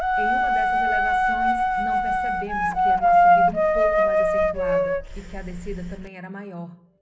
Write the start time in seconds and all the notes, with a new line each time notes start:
0.00 F#5
2.46 G#5
2.73 F#5
2.99 F5
3.53 D#5
4.54 C#5